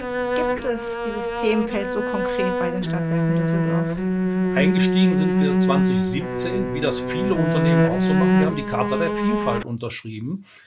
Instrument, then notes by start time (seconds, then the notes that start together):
cello
0.00 B3
0.59 A#3
1.68 B3
2.84 E3
3.96 F#3
6.20 B2
7.34 E3
7.91 F#3
8.48 G#3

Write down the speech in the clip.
gibt es dieses Themenfeld so konkret bei den Stadtwerken Düsseldorf? Eingestiegen sind wir 2017, wie das viele Unternehmen auch so machen. Wir haben die Charta der Vielfalt unterschrieben